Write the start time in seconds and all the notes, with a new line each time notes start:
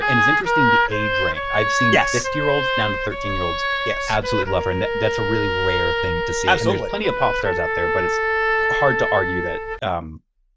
0.00 G#4
0.44 A#4
0.90 C5
1.35 C#5
2.23 C5
3.10 C#5
4.23 B4
4.46 A#4
7.03 B4
7.44 A4